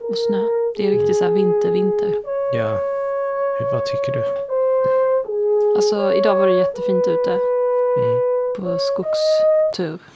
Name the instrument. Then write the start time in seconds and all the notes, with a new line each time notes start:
horn
0.00 A#4
0.75 G#4
2.24 C#5
4.49 C5
5.24 G#4
5.96 C#5
6.74 B4
8.62 C#5
9.02 D#5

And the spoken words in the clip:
Och snö. Det är riktigt så här vinter, vinter. Ja, Hur, vad tycker du? Alltså idag var det jättefint ute. Mm. På skogstur.